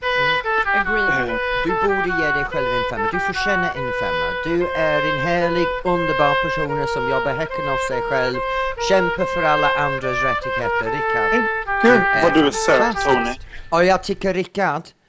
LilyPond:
\new Staff \with { instrumentName = "oboe" } { \time 4/4 \tempo 4 = 144 b'4 a'8 g'8 fis'4 b'4 | a'8 g'8 fis'4 b'4 a'8 g'8 | fis'4 b'2 c''4~ | c''4 b'4 c''2 |
ais'2 c''4 ais'4 | c''4 ais'4 c''2 | d''4 c''8 ais'8 a'2 | g'2 a'4 g'4 | }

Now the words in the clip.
Agreed. Eh, Du borde ge dig själv en femma. Du förtjänar en femma. Du är en härlig, underbar person som jobbar häcken av sig själv, kämpar för alla andras rättigheter. Rickard, Men gud, vad du är söt. Tony. Och jag tycker Rickard,